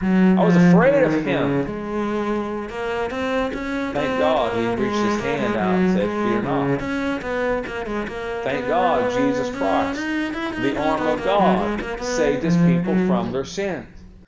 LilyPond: \new Staff \with { instrumentName = "cello" } { \time 4/4 \tempo 4 = 145 fis4 f4 dis4 cis4 | gis2~ gis8 ais4 c'8~ | c'8 cis'4 c'4 ais4 gis8~ | gis8 ais8 gis8 fis4 gis4 cis8~ |
cis8 cis'4 b4 ais8 gis8 ais8~ | ais8 b2~ b8 cis'4 | dis'4 e'8 dis'8 cis'8 b8 ais8 fis8 | gis8 ais8 b4 f4 fis4 | }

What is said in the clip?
I was afraid of him. Thank God he reached his hand out and said, Fear not. Amen. Praise God. Thank God Jesus Christ, the arm of God, saved his people from their sins.